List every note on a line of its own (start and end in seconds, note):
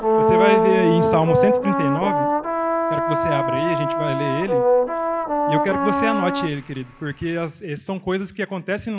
0.00 1.22 A3
1.22 1.61 B3
1.61 2.02 C#4
2.03 2.43 D4
2.43 4.46 E4
4.46 4.86 B3
4.86 5.27 E4
5.27 5.68 D4
5.69 6.50 C#4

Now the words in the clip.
Você vai ver aí em Salmo 139, quero que você abra aí, a gente vai ler ele. E eu quero que você anote ele, querido, porque as, são coisas que acontecem na